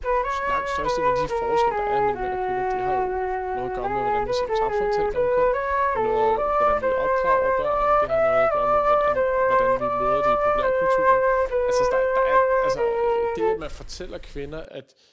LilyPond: \new Staff \with { instrumentName = "flute" } { \time 4/4 \tempo 4 = 141 b'8 cis''4. b'4 ais'4 | gis'4 fis'2.~ | fis'4 gis'4 b'8 a'8 gis'4 | b'4 cis''4 a'4 d''4 |
c''2 d''4 e''4 | d''4. c''4. d''4~ | d''4 c''2 b'4 | c''2 ais'4. a'8 | }